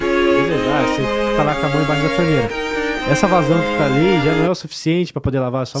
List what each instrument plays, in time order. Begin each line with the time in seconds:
0.00 cello C#4, viola F4, violin G#4 C#5
0.49 cello C4, viola D#4, violin D#5
0.74 violin A#4
0.98 cello G#3, viola G#4, violin C5
1.48 cello C#4, violin C#5 F5
2.04 viola A#4
2.24 cello A#3
2.48 cello D#4, viola D#4, violin A#4 G5
2.74 cello D4
3.00 cello C4, violin C5
3.25 cello A#3
3.50 cello G#3, violin F5
3.99 cello A#3, viola D4, violin A#4
4.26 violin G#4